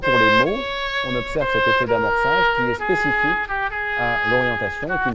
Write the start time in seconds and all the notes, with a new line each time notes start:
0.02 C5
0.45 C#5
1.40 C5
1.87 A#4
2.79 G#4
3.48 G4
3.70 G#4
4.88 F#4